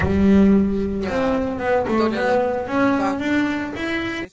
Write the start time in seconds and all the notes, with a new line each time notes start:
0.00 G3
1.07 C4
1.59 B3
1.88 A3
2.14 B3
2.67 C#4
3.19 D4
3.76 E4